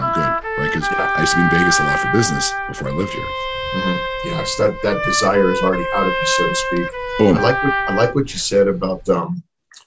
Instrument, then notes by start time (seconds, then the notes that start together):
oboe
0.00 E4
0.43 A4
0.80 G4
2.84 C5
4.89 D5
5.32 B4
5.71 C5
6.92 B4
7.35 G4